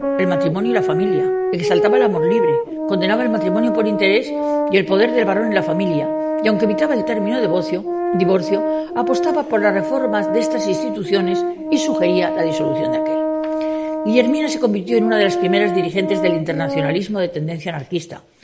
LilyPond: \new Staff \with { instrumentName = "horn" } { \time 4/4 \tempo 4 = 113 cis'4 fis'2 gis'4 | ais'4 dis'2. | d'4 dis'2.~ | dis'2~ dis'8. f'4 dis'16~ |
dis'8. f'4 dis'2~ dis'16~ | dis'8. f'4 dis'2~ dis'16~ | dis'1 | f'2 dis'4 cis'4 | }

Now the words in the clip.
el matrimonio y la familia, exaltaba el amor libre, condenaba el matrimonio por interés y el poder del varón en la familia, y aunque evitaba el término divorcio, divorcio apostaba por las reformas de estas instituciones y sugería la disolución de aquel. Guillermina se convirtió en una de las primeras dirigentes del internacionalismo de tendencia anarquista,